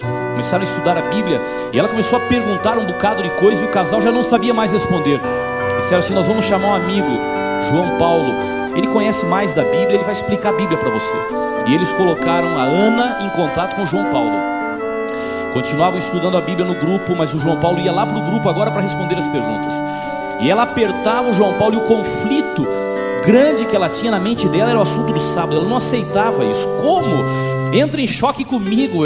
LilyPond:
<<
  \new Staff \with { instrumentName = "trumpet" } { \time 4/4 \tempo 4 = 69 b'2 cis''4 d''4~ | d''4 cis''4 d''4 e''4 | fis''4 g''4 e''2 | c''4 d''4 e''8 f''8 g''4 |
f''4 e''2. | fis''1 | g''4 fis''4 e''2 | d''2. e''4 | }
  \new Staff \with { instrumentName = "horn" } { \time 4/4 fis'2 cis''4. ais'8 | b'4 ais'4 b'4 a'4~ | a'4 g'4. a'8 b'4 | a'4. g'4. a'4~ |
a'1~ | a'1 | b'4 fis'4 b'4 a'8 e'8 | fis'2 g'2 | }
  \new Staff \with { instrumentName = "trombone" } { \time 4/4 d'2 fis'2~ | fis'2. e'4 | d'2 c'4 b4 | e'4 d'4 c'8 d'8 e'4 |
d'4 cis'2. | d'1~ | d'2. cis'4 | a2 b4 c'4 | }
  \new Staff \with { instrumentName = "tuba" } { \time 4/4 b,4 b4 ais4 b8 cis'8 | d'8 e'8 fis'4 b4 cis'4 | d'4 b4 c'4 gis4 | a4 b4 c'4 cis'4 |
d'4 a2. | d2 d'4 cis'4 | b4 a4 g4 a4 | d2 g4 c4 | }
>>